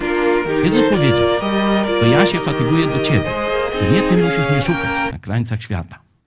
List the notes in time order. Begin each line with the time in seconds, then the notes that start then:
0.00 A#3 D4 F4 A#4
0.45 D#3 D#4 G4
0.69 A4 C5
0.93 A#3 F4 A#4 D5
1.40 G3 G4 D#5
1.84 A#3 F4 D5
2.31 D#3 G4 D#5
3.24 G#3 G#4 C5
3.50 A#3
3.69 C4 D#4 G#4
4.18 C#4 F5
4.64 A#3 A#4 G5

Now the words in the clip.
Jezus powiedział: To ja się fatyguję do ciebie. To nie ty musisz mnie szukać na krańcach świata.